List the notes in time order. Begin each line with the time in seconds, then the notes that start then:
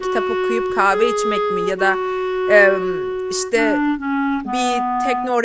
0.00 F#4
0.89 G#4
1.75 F#4
3.54 D4
3.98 C#4
4.44 B3